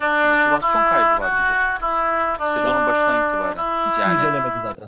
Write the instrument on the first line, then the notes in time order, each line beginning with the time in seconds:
oboe
0.00 D4
0.61 E4
1.20 F#4
1.80 E4
2.38 D4
3.56 E4